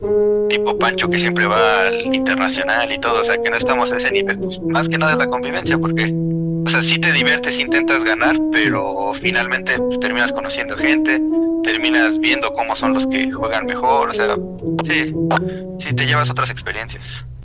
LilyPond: \new Staff \with { instrumentName = "tuba" } { \time 4/4 \tempo 4 = 117 gis4. fis8 f4 ais4 | c'4 cis'4 ais4 b4 | g8 fis8 e4 b4 e4~ | e2 b4 e'4 |
dis'4 cis'4 fis4 b4 | cis'4 dis'4 e'4 dis'4 | cis'4 c'4 cis'8 b8 ais8 gis8 | fis8 e8 dis8 e8 fis4 b,4 | }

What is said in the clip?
tipo Pancho que siempre va al internacional y todo, o sea, que no estamos a ese nivel, pues más que nada es la convivencia, porque, o sea, sí te diviertes, intentas ganar, pero finalmente pues, terminas conociendo gente, terminas viendo cómo son los que juegan mejor, o sea, sí, sí, te llevas otras experiencias.